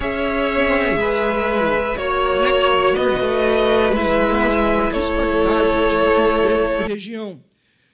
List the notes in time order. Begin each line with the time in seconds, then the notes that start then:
0.00 C#4 G#4 C#5 E5
0.95 G#3 B4
1.96 A#3 F#4 C#5
2.95 B3 B4 D#5
3.20 A3
3.92 G#3 E4 E5
4.91 A3 A4 C#5